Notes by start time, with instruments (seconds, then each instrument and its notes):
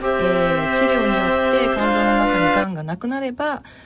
0.00 cello C4, trombone G4, clarinet C5, violin E5
1.78 cello D4, trombone F4, violin F5
2.21 clarinet B4